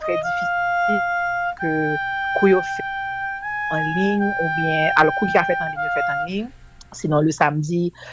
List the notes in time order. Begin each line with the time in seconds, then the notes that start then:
0.00 D#5
0.22 F5
1.58 G5
3.41 G#5
4.18 G5
5.75 F5